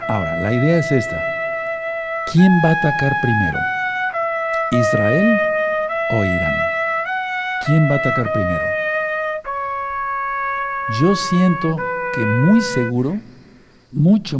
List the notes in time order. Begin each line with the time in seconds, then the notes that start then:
0.00 E5
2.36 G#5
3.53 F#5
4.12 E5
4.71 D#5
5.88 E5
7.05 F#5
7.65 E5
8.24 D#5
9.44 C#5
11.76 B4